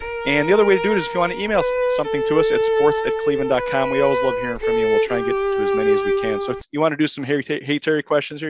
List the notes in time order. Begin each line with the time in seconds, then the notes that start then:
0.00 A#4
1.54 B4
2.03 A4
3.54 B4
4.61 A4
5.08 G4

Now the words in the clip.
And the other way to do it is if you want to email something to us at sports at cleveland.com. We always love hearing from you and we'll try and get to as many as we can. So you want to do some Hey, hey Terry questions here?